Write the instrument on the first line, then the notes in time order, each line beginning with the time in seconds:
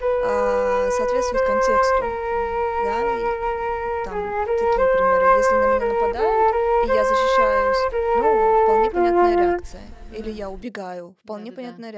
flute
0.00 B4
1.34 C5
2.01 A#4
4.11 G#4
4.46 A#4
4.77 C5
5.79 A#4
6.18 A4
6.52 A#4
6.87 C5
7.92 A#4
8.22 A4
8.92 F4